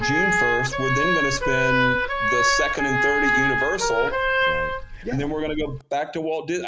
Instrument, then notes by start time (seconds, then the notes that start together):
oboe
0.00 G#4
0.72 C#5
1.40 B4
2.08 C#5
2.77 G#4
3.79 A#4
4.11 C5